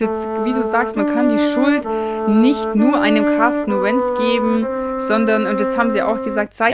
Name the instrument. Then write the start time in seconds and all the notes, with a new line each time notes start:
bassoon
0.01 A3
0.94 D4
1.83 A3
2.76 D4
3.67 B3
4.60 C4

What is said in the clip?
jetzt, wie du sagst, man kann die Schuld nicht nur einem Carsten Wentz geben, sondern, und das haben sie auch gesagt, er hat